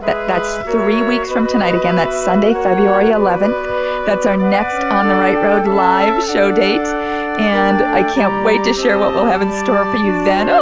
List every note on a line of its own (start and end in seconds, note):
0.00 0.62 G#3
0.00 0.63 G#4
0.00 0.64 B4
0.00 1.25 E5
0.63 1.26 A#3
0.63 4.38 F#4
0.63 1.27 C#5
1.26 2.51 B3
1.26 2.52 B4
1.26 1.88 D#5
1.88 2.49 E5
2.49 3.14 A#3
2.49 3.13 C#5
2.49 3.12 F#5
3.13 4.71 B3
3.13 4.38 B4
3.13 4.39 D5
4.38 5.01 B4
4.38 5.63 D5
4.38 5.33 F#5
4.72 5.02 C#4
5.01 5.64 D4
5.01 7.50 A4
5.34 5.64 G5
5.64 6.26 C#4
5.64 6.26 E5
5.64 6.26 A5
6.26 7.51 D4
6.26 8.75 D5
6.26 7.51 F#5
7.50 7.83 A#3
7.50 8.12 D4
7.50 8.14 G5
7.84 8.15 A3
8.13 8.75 G3
8.13 10.01 G4
8.13 8.76 A#5
8.75 9.37 C4
8.75 9.38 D#5
8.75 10.61 A5
9.39 10.01 G3
9.39 10.34 D5
10.01 10.61 D4
10.01 10.61 F#4
10.35 10.61 C5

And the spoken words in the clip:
That, that's three weeks from tonight. Again, that's Sunday, February 11th. That's our next On the Right Road live show date. And I can't wait to share what we'll have in store for you then.